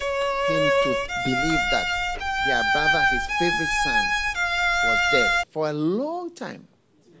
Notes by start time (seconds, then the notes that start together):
0.00 C#5
1.08 F5
2.20 G5
3.28 G#5
4.34 F5